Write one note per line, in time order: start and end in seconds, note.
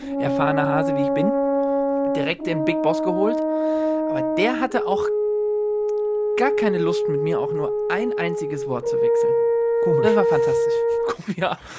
0.00 2.35 C#4
2.39 4.70 D#4
4.70 8.82 G#4
8.82 11.18 A#4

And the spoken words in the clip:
erfahrener Hase, wie ich bin, direkt den Big Boss geholt. Aber der hatte auch gar keine Lust, mit mir auch nur ein einziges Wort zu wechseln. Komisch. Das war fantastisch. Ja,